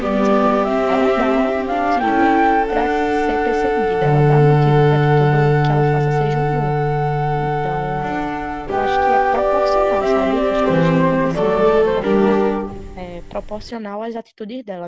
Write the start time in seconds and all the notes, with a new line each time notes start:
0.00 G3 B3 G4 D5
0.63 C4 E5
1.66 D4 F5
1.99 C#4 E4 A4 G5
2.67 D4 F#5
4.00 D3
8.01 D4
8.67 B3 G4 G5
9.36 D5
9.98 C4 E5
10.35 D5
10.66 E3 C5
11.34 F#3 A3 A4 D5
11.85 C5
12.00 G3 D4 G4 A#4